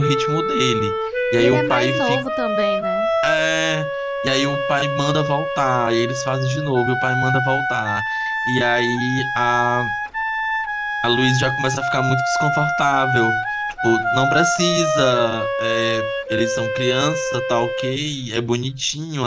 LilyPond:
\new Staff \with { instrumentName = "clarinet" } { \time 4/4 \tempo 4 = 107 a'2 b'4 cis''4 | dis''4 e''4 cis''2~ | cis''1 | fis''2 a''2 |
gis''2 a''4 gis''4~ | gis''4 f''2 fis''4 | gis''8 fis''8 f''4 dis''4 cis''4~ | cis''4 c''2. | }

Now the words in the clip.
ritmo dele. E aí ele o é pai mais fica novo também, né? é, e aí o pai manda voltar, e eles fazem de novo, e o pai manda voltar. E aí a, a Luísa já começa a ficar muito desconfortável. Tipo, não precisa, é, eles são criança, tá ok, é bonitinho